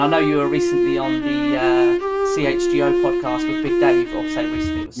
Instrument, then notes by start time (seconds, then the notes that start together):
viola
0.00 G4
0.41 F4
1.02 D#4
1.20 D4
1.59 F4
2.00 G4
2.43 F4
3.23 D#4
3.67 F4
4.05 D#4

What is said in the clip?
I know you were recently on the uh, CHGO podcast with Big Dave, or say recently, it was